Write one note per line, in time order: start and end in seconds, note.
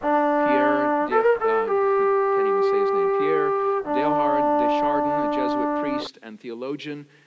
0.02 1.10 D4
1.10 1.22 A4
1.22 1.36 A#4
1.40 1.67 A4
1.67 3.84 G4
3.84 6.04 D4